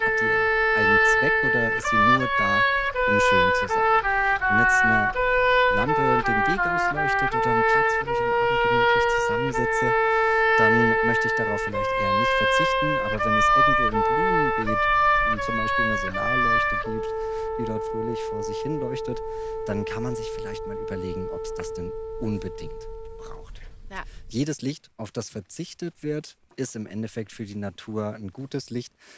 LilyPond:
\new Staff \with { instrumentName = "oboe" } { \time 4/4 \tempo 4 = 82 a'2~ a'8 d''8 cis''4 | b'4 a'8 g'8 fis'4 b'4 | a'8 g'8 f'8 g'8 a'4 ais'4~ | ais'4 a'2. |
c''2 d''4 a'4 | d''4 cis''4 d''4 a'4~ | a'1~ | a'1 | }